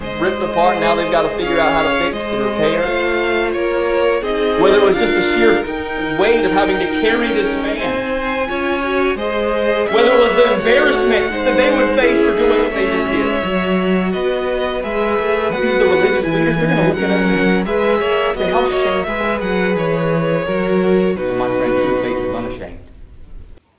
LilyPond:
<<
  \new Staff \with { instrumentName = "violin" } { \time 4/4 \tempo 4 = 85 dis''2 f''4 dis''4 | f''4 cis''4 dis''4 f''4 | g''2. gis''4~ | gis''4 dis''4 e''4 fis''4~ |
fis''4 e''2. | dis''4 e''4 fis''4 gis''4 | fis''4 e''4 dis''4 e''8 fis''8 | cis''2 b'2 | }
  \new Staff \with { instrumentName = "violin" } { \time 4/4 c''2 cis''4 c''4~ | c''4 ais'4 gis'4 ais'4~ | ais'2. c''4 | cis''4 c''4 cis''2 |
c''4 gis'4 cis''2 | b'1 | ais'4 b'8 cis''8 dis''8 cis''8 b'4~ | b'4 ais'4 fis'2 | }
  \new Staff \with { instrumentName = "viola" } { \time 4/4 gis'1 | f'2 dis'4 f'4 | dis'1 | f'8 fis'8 gis'2 fis'4 |
dis'4 e'8 dis'8 cis'4 fis'4~ | fis'4 gis'4 fis'4 e'8 dis'8 | cis'4 gis'4 fis'4 gis'4~ | gis'4 fis'4 dis'2 | }
  \new Staff \with { instrumentName = "cello" } { \time 4/4 gis2 cis'4 gis4 | a4 ais4 c'4 d'4 | dis'2 cis'4 c'4 | cis'4 gis4 cis'8 b8 a4 |
gis4 cis'8 b8 a8 gis8 fis4 | b4 gis8 a8 b4 e4 | fis4 gis8 ais8 b8 ais8 gis8 fis8 | e4 fis4 b,2 | }
>>